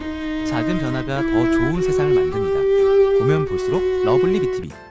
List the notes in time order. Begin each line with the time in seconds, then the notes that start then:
0.00 D#4
1.16 E4
1.75 F#4
2.31 G4
3.46 F#4